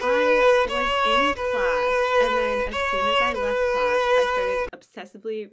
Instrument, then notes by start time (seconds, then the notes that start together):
violin
0.00 B4
0.68 C#5
1.35 B4
2.72 C#5
3.34 B4